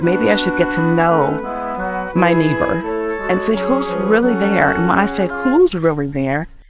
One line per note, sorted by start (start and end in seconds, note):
0.00 0.70 B2
0.00 1.06 D4
0.00 1.41 F#4
0.00 2.79 B4
0.73 1.08 B3
1.08 1.41 A3
1.08 1.40 C#4
1.40 1.76 G#3
1.40 2.10 B3
1.40 1.78 E4
1.76 2.10 F#3
1.76 2.13 F#4
2.13 2.81 E3
2.13 3.17 E4
2.13 2.84 G#4
2.81 3.16 A3
2.81 3.51 A4
2.81 3.89 C#5
3.18 3.53 G#3
3.18 3.53 F#4
3.51 3.87 F#3
3.51 4.21 C#4
3.51 4.21 G#4
3.87 4.21 F3
3.87 4.23 B4
4.21 4.56 F#3
4.21 5.61 C#4
4.21 5.26 F#4
4.21 4.91 A4
4.56 4.91 F#2
4.91 5.62 C#3
4.91 5.61 G#4
5.27 5.62 F4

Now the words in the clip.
Maybe I should get to know my neighbor and see who's really there. And when I say who's really there,